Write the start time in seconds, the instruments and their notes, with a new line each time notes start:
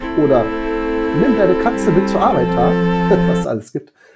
0.00 cello A3, viola C4, violin E4 A4
1.72 cello G3
2.29 cello F3, violin A4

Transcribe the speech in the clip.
oder Nimm deine Katze mit zur Arbeit-Tag, was es alles gibt,